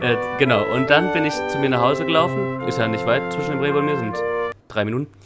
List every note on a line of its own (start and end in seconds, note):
0.00 0.43 B3
0.00 0.43 F#4
0.00 0.43 B4
0.00 0.43 D5
0.43 0.86 C#4
0.43 0.85 E4
0.43 1.29 A4
0.43 0.88 E5
0.85 1.71 D4
0.85 1.30 D4
0.85 1.29 F#5
1.29 1.73 B3
1.29 2.58 G4
1.29 1.72 G5
1.72 2.16 C4
1.72 3.67 C4
1.72 2.58 E5
2.18 2.61 C3
2.58 4.12 F3
2.58 4.09 A4
2.58 3.67 F5
3.67 4.52 F4
3.67 4.10 C5
4.10 4.52 A#3
4.10 4.52 A#4
4.10 4.52 D5